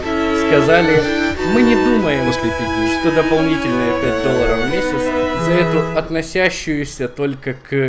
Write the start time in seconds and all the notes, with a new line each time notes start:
0.00 C#4 E4 A4 E5
0.68 D4 F#5
1.02 E4 G5
1.35 D#4 F#4 B4 A5
2.00 E4 G#5
3.02 D#4
3.35 C#4 C#5
3.70 B3
4.00 A3 F#5
4.68 B3 D#4 B4
5.04 E5
5.35 E3 G#4